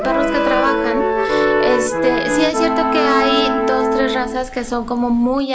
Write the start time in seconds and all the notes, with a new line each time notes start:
0.00 G#3 E4 B4 E5
0.34 D5
0.63 A3 C#5
0.96 F#4 A4
1.14 G4
1.27 D3 F#4 B4
1.90 E3 E4 G#4
2.23 D4
2.51 A3 C4 E4 A4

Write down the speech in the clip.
perros que trabajan, este, sí es cierto que hay dos tres razas que son como muy